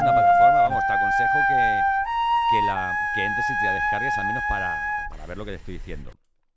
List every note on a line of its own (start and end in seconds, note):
0.00 0.68 F5
0.68 2.05 G5
2.05 2.73 A#5
2.74 5.12 G#5